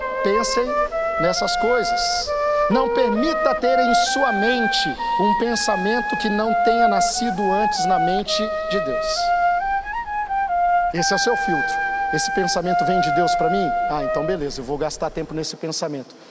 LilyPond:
\new Staff \with { instrumentName = "flute" } { \time 4/4 \tempo 4 = 133 c''4. d''8 e''4 f''4~ | f''4 d''4 ais'4 dis''4 | f''4 g''2 ais''4 | gis''2~ gis''16 f''4. fis''16~ |
fis''16 gis''4 fis''4 dis''4.~ dis''16~ | dis''16 f''4 g''8 gis''16 ais''16 gis''8 g''8 f''8.~ | f''16 g''2.~ g''8. | f''2. dis''4 | }